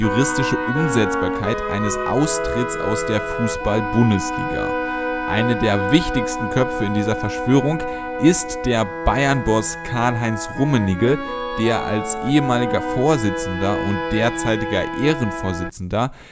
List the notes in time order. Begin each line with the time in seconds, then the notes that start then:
0.00 B3 D#4 F#4 B4
0.73 A#3 C#4 C#5
1.40 G#3 G#4 B4 D#5
1.80 F#4
2.13 E3 G#4 E5
3.58 B3 D#4 F#5
8.75 E3 E4 G#5
10.22 E4
10.54 D#4
10.88 C#4 C#5
11.25 B3
11.61 A3 F#5
12.33 B3 D#4 B4
13.04 E3 E4 G#5
14.99 E4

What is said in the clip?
juristische Umsetzbarkeit eines Austritts aus der Fußball-Bundesliga. Eine der wichtigsten Köpfe in dieser Verschwörung ist der Bayern-Boss Karl-Heinz Rummenigge, der als ehemaliger Vorsitzender und derzeitiger Ehrenvorsitzender